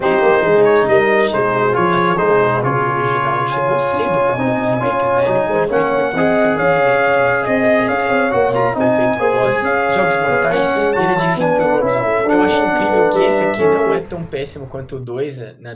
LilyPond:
<<
  \new Staff \with { instrumentName = "trumpet" } { \time 4/4 \tempo 4 = 137 c''4. cis''8 dis''4 c''4 | cis''4 c''4 cis''2 | gis''1~ | gis''4 fis''2 f''4~ |
f''4 dis''4 f''4 fis''8 ais''8 | gis''2 f''2 | fis''4 a''4 gis''8 fis''8 e''4 | fis''2 e''2 | }
  \new Staff \with { instrumentName = "horn" } { \time 4/4 g'4 gis'4 ais'4 gis'4~ | gis'1 | cis''2 dis''4 cis''4~ | cis''8 c''8 cis''4 dis''4 cis''4~ |
cis''4 dis''4 cis''2 | dis''4 c''4 cis''2~ | cis''2 b'4. a'8~ | a'4 b'2 a'8 g'8 | }
  \new Staff \with { instrumentName = "trombone" } { \time 4/4 dis'1 | f'4 dis'4 f'2~ | f'2 dis'4 f'4 | dis'4 cis'4 gis'2~ |
gis'2. fis'8 f'8 | dis'4 gis'2. | cis'4 fis'8 e'8 d'4 e'4 | d'2. cis'4 | }
  \new Staff \with { instrumentName = "tuba" } { \time 4/4 c'8 ais8 gis4 g4 gis4 | f4 gis4 cis2~ | cis4 cis'4 c'4 cis'4 | fis8 gis8 ais4 c'4 cis'4~ |
cis'4 c'4 cis'8 c'8 ais4 | c'4 ais8 gis8 cis'4. b8 | ais8 gis8 fis4 b4 cis'4 | d'8 cis'8 b8 a8 g4 a4 | }
>>